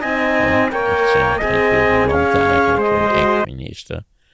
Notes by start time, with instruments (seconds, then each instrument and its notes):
0.00 cello C4, horn D#4, trumpet D#5, clarinet G#5
0.70 cello A#3, horn A#4, trumpet C#5, clarinet G5
1.37 horn G#4, trumpet D#5, clarinet G#5
1.43 cello C4
2.08 cello C#4, trumpet C#5, clarinet F5
2.76 cello G#3, trumpet C5, clarinet D#5
3.10 horn F#4